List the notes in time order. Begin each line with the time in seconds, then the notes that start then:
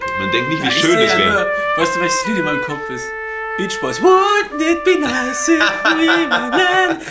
0.00 C5
0.68 D5
0.88 E5
1.36 D5
1.80 C5
2.24 B4
2.68 A4
4.51 D5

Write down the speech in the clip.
können. Man denkt nicht, wie ich schön es ja wäre. nur- Weißt du, welches Lied in meinem Kopf ist? Beach Boys. Wouldn't it be nice if we were?